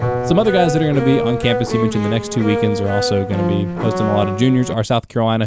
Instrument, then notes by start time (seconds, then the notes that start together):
double bass
0.00 B2
0.44 B3
0.97 A#3
1.42 B3
1.69 A3
1.92 G#3
2.40 A#3
2.87 B3
3.31 F3
3.82 F#3